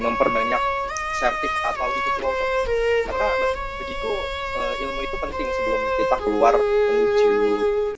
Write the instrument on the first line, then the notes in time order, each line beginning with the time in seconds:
viola
0.00 C#5
0.89 D#5
1.75 C#5
2.22 C5
2.66 A#4
3.10 C5
3.54 C#5
5.31 C5
6.18 G#4